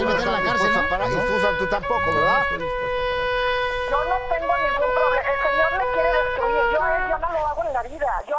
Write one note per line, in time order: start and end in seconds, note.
0.00 0.20 B4
0.21 0.99 C#5
0.99 1.79 B4
1.82 2.59 C#5
2.59 4.39 B4
4.41 4.80 C#5
4.80 5.20 B4
5.22 5.80 C#5
5.80 6.39 B4
6.39 6.79 A#4
6.79 7.19 F#4